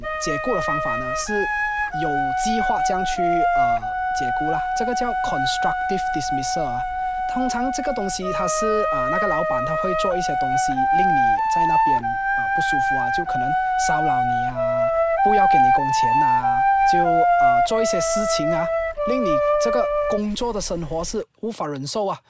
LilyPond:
\new Staff \with { instrumentName = "flute" } { \time 4/4 \tempo 4 = 95 dis''2 gis''4 fis''4~ | fis''4 f''4 fis''2~ | fis''1~ | fis''4 dis''2. |
fis''4 g''4 a''4 g''4~ | g''4 fis''2 e''4 | g''4 a''4 g''4 f''4 | e''2 d''2 | }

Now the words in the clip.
解雇的方法呢，是 有计划这样去呃解雇啦，这个叫 constructive dismissal 啊。通常这个东西，它是啊，那个老板他会做一些东西，令你在那边啊不舒服啊，就可能骚扰你啊，不要给你工钱啊，就呃做一些事情啊，令你这个工作的生活是无法忍受啊。